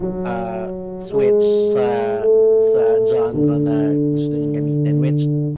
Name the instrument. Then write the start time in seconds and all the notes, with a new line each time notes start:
tuba
0.00 F#3
1.10 G#3
2.19 A3
3.33 D3